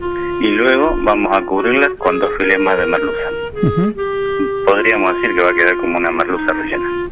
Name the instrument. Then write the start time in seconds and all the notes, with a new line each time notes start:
clarinet
0.00 F4
1.54 F#4
1.99 G#4
2.38 A#4
3.52 G#4
3.95 G4
4.74 F4
6.31 D#4
6.69 F4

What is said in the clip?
Y luego vamos a cubrirlas con dos filets más de merluza. Podríamos decir que va a quedar como una merluza rellena.